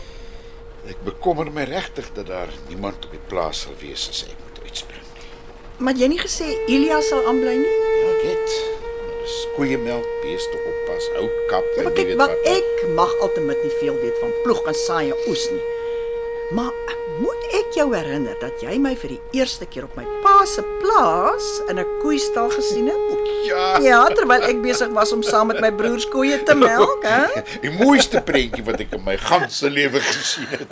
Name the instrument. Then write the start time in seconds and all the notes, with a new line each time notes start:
viola
0.00 A#4
6.45 A4
8.81 A#4
20.01 G#4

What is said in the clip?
Ek bekommer my regtig dat daar niemand op die plaas sal wees as ek moet uitspring. Maar jy nie gesê Elia sal aanbly nie? Ja, ek het. Maar dis koeiemelk, beeste oppas, hout kap Ja, en maar wie weet wat wat. ek mag altemit nie veel weet van ploeg en saai en oes nie. Maar moet ek jou herinner dat jy my vir die eerste keer op my pa se plaas in 'n koeistal gesien het? Ja. Ja, terwyl ek besig was om saam met my broers koeie te melk, hè? Die mooiste prentjie wat ek in my ganse lewe gesien het.